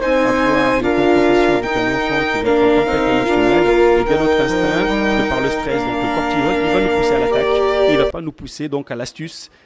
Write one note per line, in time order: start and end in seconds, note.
0.00 0.81 C4
0.00 0.80 D#4
0.00 0.81 C5
0.00 0.83 G#5
0.80 1.62 D4
0.80 1.61 F4
0.80 8.10 A#4
0.80 1.62 F5
1.62 2.43 D#4
1.62 2.45 D#4
1.62 2.43 G5
2.43 2.84 A#3
2.43 2.85 D4
2.43 4.05 F5
2.85 3.26 C4
2.85 3.24 D#4
3.24 3.65 D4
3.24 4.05 F4
3.65 4.05 A#3
4.05 4.47 D#3
4.05 5.68 D#4
4.05 5.68 G5
4.47 4.87 F3
4.87 5.27 G3
5.27 5.68 D#3
5.69 8.10 A#3
5.69 7.29 D4
5.69 7.31 F5
7.29 8.10 G4
7.29 8.10 D5